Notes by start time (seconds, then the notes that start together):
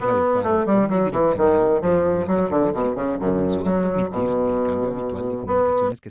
0.00 B3
0.43 A3
0.66 G3
0.89 F#3
1.12 E3
1.37 D#3
1.81 F3
2.27 F#3
2.50 D3
2.73 B2
2.95 C#3
3.19 F#2
3.64 F#3
4.10 B2
5.46 B3